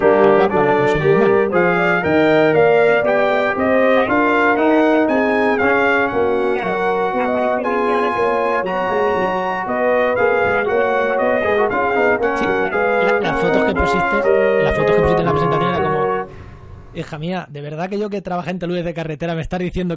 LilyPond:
<<
  \new Staff \with { instrumentName = "trumpet" } { \time 4/4 \tempo 4 = 118 g'4 d''2 f''4 | g''4 f''4 g''4 dis''4 | f''4 fis''4 gis''4 f''4 | fis''2. gis''4~ |
gis''4 ais''2 dis''4 | f''4 fis''4 dis''4 f''4 | fis''4 f''4 fis''4 f''4 | dis''2 cis''2 | }
  \new Staff \with { instrumentName = "horn" } { \time 4/4 d'4 a'4 ais'4 c''8 d''8 | dis''4 d''2 c''4 | ais'2 gis'2 | fis'4 ais'4 b'16 dis''8. gis'4 |
cis''2. b'4~ | b'4 cis''4. b'16 ais'16 gis'4 | ais'4 b'4 ais'4 gis'8 cis''8~ | cis''4 c''4 gis'4 ais'4 | }
  \new Staff \with { instrumentName = "trombone" } { \time 4/4 ais4 d'4 g'4 gis'4 | ais'2 g'2 | f'4 dis'2 cis'4~ | cis'4 fis'2 f'4~ |
f'4 fis'2. | gis'4 fis'4. gis'16 fis'16 f'8 dis'8 | cis'4 gis'4 cis'8 dis'8 f'4 | ais'4 gis'8 fis'8 f'4 fis'4 | }
  \new Staff \with { instrumentName = "tuba" } { \time 4/4 g4 fis4 g4 f4 | dis4 ais4 b4 c'4 | d'4 dis'4 c'4 cis'4 | ais4 fis4 b2 |
ais4 fis8 gis8 fis4 b4 | ais8 gis8 ais4 b8 gis8 cis'8 b8 | ais8 fis8 gis4 ais8 c'8 cis'4 | g4 gis4 cis4 fis4 | }
>>